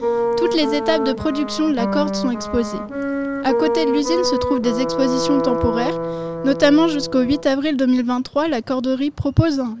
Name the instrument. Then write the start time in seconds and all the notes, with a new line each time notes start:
bassoon
0.00 A#3
0.60 A3
1.16 G#3
1.77 G3
2.32 G#3
2.88 C#4
3.47 A#3
4.02 B3
4.62 E3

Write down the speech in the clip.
Toutes les étapes de production de la corde sont exposées. À côté de l'usine se trouvent des expositions temporaires, notamment jusqu'au 8 avril 2023, la corderie propose,